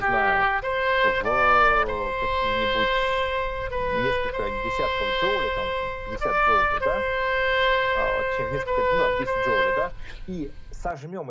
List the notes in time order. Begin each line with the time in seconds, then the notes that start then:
0.00 G4
0.62 C5
1.24 D5
1.87 C5
3.70 B4
4.32 C5
6.20 D5
6.80 C5
8.66 B4
9.26 C5